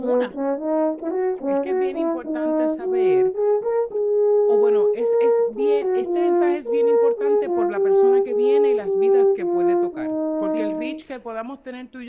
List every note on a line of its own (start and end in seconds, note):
0.00 0.28 B3
0.34 0.57 C#4
0.57 0.98 D#4
1.01 1.10 E4
1.10 1.38 F#4
1.41 1.65 C#4
1.65 1.92 F#4
1.94 2.21 E4
2.24 2.79 D#4
2.79 3.34 F#4
3.34 3.61 G#4
3.62 3.89 A#4
3.90 4.97 G#4
4.97 5.52 A#4
5.55 5.81 G#4
5.81 6.04 F#4
6.04 6.59 F4
6.65 7.17 A#4
7.17 7.45 G#4
7.45 7.73 F4
7.73 8.26 G4
8.26 8.81 G#4
8.83 9.38 G4
9.38 9.92 F4
9.92 11.02 D#4